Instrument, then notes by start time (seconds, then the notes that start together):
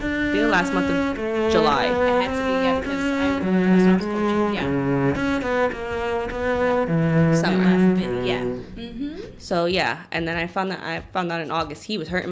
cello
0.00 D4
0.58 C#4
1.16 A3
1.73 B3
2.24 C4
2.84 C#4
3.42 F#3
3.99 G#3
4.60 C#3
5.15 C#4
5.41 B3
5.72 A#3
6.30 B3
6.87 E3
7.45 F#3
8.01 B2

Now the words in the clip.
I think the last month of July. It had to be yeah because I was that's when I was coaching yeah. That Summer. that last bit yeah. Mm-hmm. So yeah, and then I found that I found out in August he was hurting